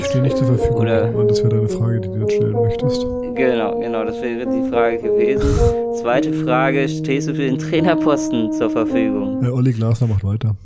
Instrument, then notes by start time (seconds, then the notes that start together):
tuba
0.00 C#4
0.28 C4
0.58 A#3
1.12 G#3
1.67 F#3
2.20 G#3
2.53 A#3
2.79 B3
3.35 A#3
4.44 C4
4.73 A#3
5.02 G#3
5.56 A#3
6.10 D#3
7.77 D#4
8.89 C4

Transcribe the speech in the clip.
Ich stehe nicht zur Verfügung. Oder, Mann, das wäre deine Frage, die du jetzt stellen möchtest. Genau, genau, das wäre die Frage gewesen. Zweite Frage, stehst du für den Trainerposten zur Verfügung? Äh, Olli Glasner macht weiter.